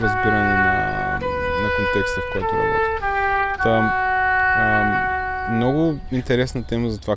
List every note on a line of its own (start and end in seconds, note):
0.00 1.20 F#4
1.21 2.40 B4
2.40 3.00 A4
3.00 3.57 G4
3.57 5.97 F#4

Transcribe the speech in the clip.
разбиране на, на контекста, в който работя. Та, а, много интересна тема за това